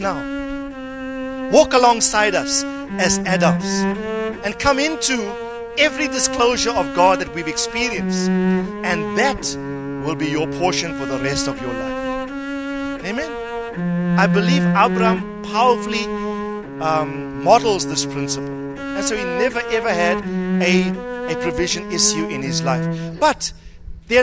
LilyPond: \new Staff \with { instrumentName = "cello" } { \time 4/4 \tempo 4 = 83 cis'4 c'2 cis'4 | g8 f8 g8 a8 ais2 | c'4 cis'4 ais4 fis4 | gis4 cis2 cis'4 |
c'4 cis'4 ais4 f4~ | f8 fis8 gis2 cis4~ | cis2 cis'8 b8 ais8 gis8 | fis4 b4 gis4 e4 | }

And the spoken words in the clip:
now. Walk alongside us as adults and come into every disclosure of God that we've experienced. And that will be your portion for the rest of your life. Amen. I believe Abraham powerfully um, models this principle. And so he never ever had a, a provision issue in his life. But there